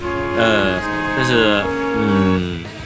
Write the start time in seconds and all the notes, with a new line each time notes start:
0.00 C#3 F4 G#4 C#5
0.79 G#3 D#4 C5
1.59 A#3 C#4 C#5
2.00 C#5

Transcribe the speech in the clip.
呃，但是，嗯，